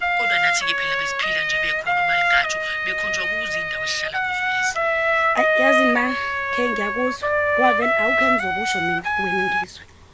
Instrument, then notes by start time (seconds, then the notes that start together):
trumpet
0.00 F5
0.60 C#5
1.21 D#5
1.86 F5
2.43 D#5
4.12 F#5
4.74 E5
5.35 D#5
5.95 C#5
7.21 D5
7.81 E5
8.39 F#5
9.04 G#5